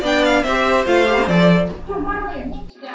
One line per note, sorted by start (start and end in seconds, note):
0.00 0.43 B3
0.00 0.44 D4
0.00 0.42 D5
0.00 0.24 G5
0.24 0.43 F5
0.43 0.85 C4
0.43 0.86 G4
0.43 1.69 C5
0.43 0.85 E5
0.86 1.27 A3
0.86 1.05 F4
0.86 1.27 F5
1.05 1.26 G4
1.27 1.68 F3
1.27 1.70 A4
1.27 1.69 D5